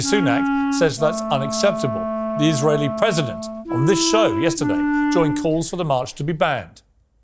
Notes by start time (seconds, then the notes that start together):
0.00 C#4
0.96 A3
3.65 E4
4.57 D4